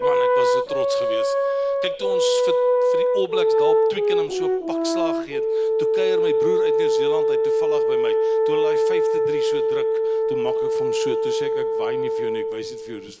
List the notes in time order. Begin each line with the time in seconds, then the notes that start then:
0.00 B4
0.67 C#5
1.99 B4
3.29 A4
3.94 G#4
4.29 F#4
4.61 E4
5.30 A4